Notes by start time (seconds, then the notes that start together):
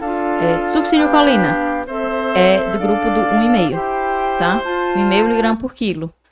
0.00 D4 F4 A4 F5
0.92 B3 D4 G4
1.86 C4 A4 C5 E5
2.77 D4 D5 F5
3.70 E4 G4 C5 G5
4.64 F4 A5